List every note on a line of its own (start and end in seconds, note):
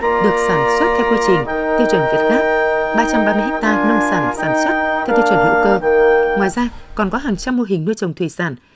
0.00 1.45 A#3
0.00 1.44 F4
0.00 1.46 D5
0.00 1.45 A#5
1.44 2.91 D#3
1.44 3.61 D#4
1.44 6.52 A#4
1.44 3.62 G5
2.91 3.61 D#4
3.61 4.34 D4
3.61 4.35 F4
3.61 4.35 G#5
4.35 5.07 D#4
4.35 5.07 G5
5.07 5.79 A#3
5.07 5.80 D4
5.07 5.79 F5
5.80 6.52 D#3
5.80 6.52 A#3
5.80 6.52 G5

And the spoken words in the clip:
được sản xuất theo quy trình tiêu chuẩn Việt Gáp, 330 ha nông sản sản xuất theo tiêu chuẩn hữu cơ. Ngoài ra, còn có hàng trăm mô hình nuôi trồng thủy sản